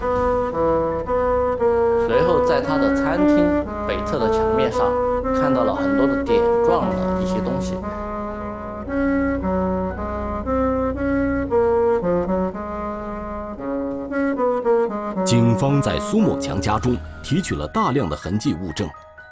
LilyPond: \new Staff \with { instrumentName = "bassoon" } { \time 4/4 \tempo 4 = 115 b4 e4 b4 ais4 | b4 cis'4 d'4 gis4 | a4 b4 c'4 cis'4 | ais4 fis2 gis4~ |
gis4 cis'4 fis4 gis4 | c'4 cis'4 ais4 f8 fis8 | gis2 cis4 cis'8 b8 | ais8 gis8 fis4 gis4 cis4 | }